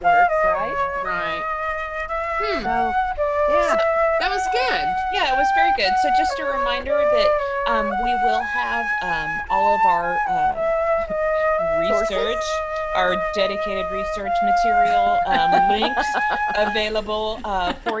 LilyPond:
\new Staff \with { instrumentName = "flute" } { \time 4/4 \tempo 4 = 114 f''8 dis''8 cis''4 dis''2 | e''4 fis''4 d''4 e''4 | fis''2 g''4 fis''4 | cis''4 d''4 cis''4 fis''4 |
gis''2 a''4 gis''8 fis''8 | e''4 dis''4 e''4 dis''4~ | dis''2. f''4~ | f''4 g''4 gis''2 | }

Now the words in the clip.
works, right? Right. Hmm. So, yeah. that was good. Yeah, it was very good. So just a reminder that um, we will have um, all of our uh, research, our dedicated research material um, links available uh, for